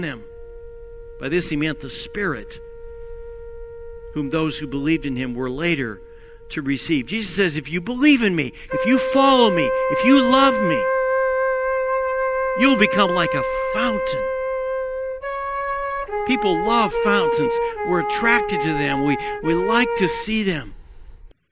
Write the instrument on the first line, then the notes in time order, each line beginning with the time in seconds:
flute
0.00 A#4
8.69 C5
15.21 C#5
16.08 G#4
16.92 A#4
17.75 G#4
19.43 A#4